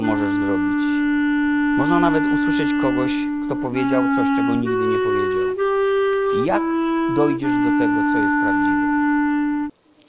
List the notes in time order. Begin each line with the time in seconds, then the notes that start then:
0.00 D4
3.71 C#4
4.63 F#4
5.55 G4
6.48 E4
7.39 D4